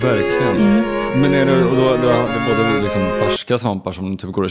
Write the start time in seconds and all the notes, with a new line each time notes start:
0.00 C#4 F4 G#4 C#5
0.29 B3
0.56 A#3 A#4
0.83 G#3
1.13 F#3 F#4
1.42 F3
1.70 D#3 D#5
1.98 C5
2.24 C#3 G#4 C#5 F5
2.81 G#3 C5 D#5
3.11 F#4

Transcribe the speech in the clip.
Verkligen. Mm. Men är det, och då, det är både liksom färska svampar som typ går att